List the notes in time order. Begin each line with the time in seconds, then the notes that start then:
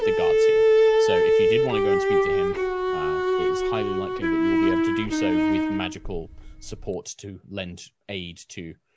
0.00 A4
1.70 G4
2.56 F#4
4.21 E4
5.09 D#4